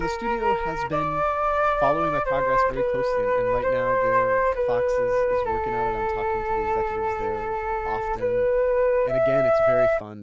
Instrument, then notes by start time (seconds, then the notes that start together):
flute
0.00 A#4
0.90 D5
2.25 C5
2.75 B4
3.62 C5
4.55 B4
5.45 A4
8.19 B4
9.08 E5